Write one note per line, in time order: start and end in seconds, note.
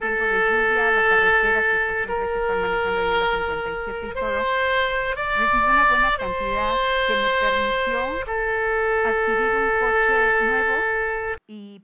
0.00 2.07 A4
2.08 4.15 A#4
4.15 5.16 C5
5.16 6.18 D5
6.18 8.25 C5
8.26 11.37 A4